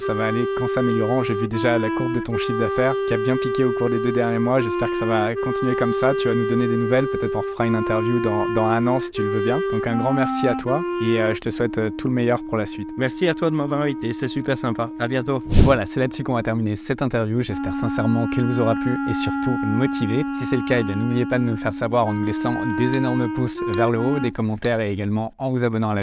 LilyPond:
\new Staff \with { instrumentName = "clarinet" } { \time 4/4 \tempo 4 = 79 g'2 e'4 g'4~ | g'2 f'4 g'4~ | g'2 f'2 | g'4 c'4 f'4 dis'4~ |
dis'1~ | dis'2. cis'4~ | cis'1~ | cis'4 dis'2 f'8 cis'8 | }